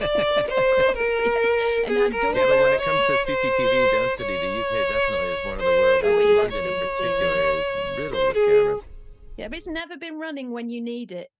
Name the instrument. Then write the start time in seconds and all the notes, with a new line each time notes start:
violin
0.00 D5
0.49 C5
0.94 A#4
1.88 G#4
2.11 A#4
2.33 C5
2.78 C#5
3.25 C5
4.17 C#5
5.59 C5
6.01 G#4
6.50 C#5
8.13 C5
8.33 G#4